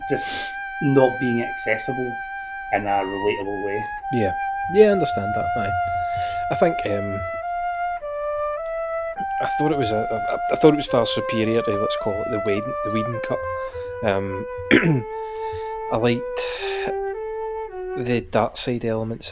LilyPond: \new Staff \with { instrumentName = "flute" } { \time 4/4 \tempo 4 = 105 g''1~ | g''4 ais''4 gis''4 g''4~ | g''8 f''2.~ f''8 | e''4 f''4 d''4 e''4 |
g''4 f''2 c''4 | d''4 e''4 d''4 c''4 | b'2 a'2 | b'4 g'4 a'4 fis'4 | }